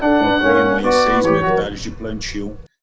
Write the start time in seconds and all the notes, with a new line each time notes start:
0.00 D4 A4 F#5
0.23 B4
0.39 A#3 C#4 C#5
0.82 B3 F#4 B4 D5
1.21 E3 G4 C#5
1.42 F#3 F#4 A#4